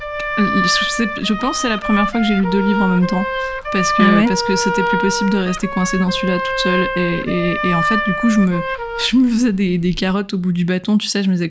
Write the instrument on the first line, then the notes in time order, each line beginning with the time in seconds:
oboe
0.00 D5
1.21 D#5
1.82 D5
2.12 F5
2.43 A#4
3.01 C5
3.64 D5
4.23 A#4
5.44 D#5
5.62 C#5
6.07 C5
7.26 D5
8.50 C5
8.78 A#4